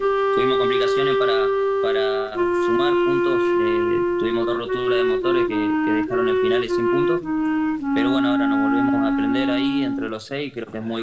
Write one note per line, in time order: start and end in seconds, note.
0.00 2.30 G4
2.34 4.65 F4
4.65 5.20 F#4
5.20 5.48 F4
5.48 6.05 D#4
6.06 6.64 F#4
6.65 7.21 F4
7.21 7.78 D#4
7.78 10.09 C#4